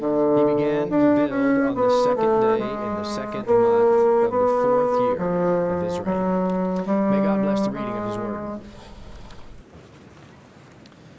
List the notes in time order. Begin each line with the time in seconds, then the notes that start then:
0.00 D3
0.90 D4
1.29 C#4
1.75 B3
2.15 A3
2.58 G#3
3.46 A#3
4.29 B3
5.18 F3
6.04 F#3
6.85 G3
7.73 G#3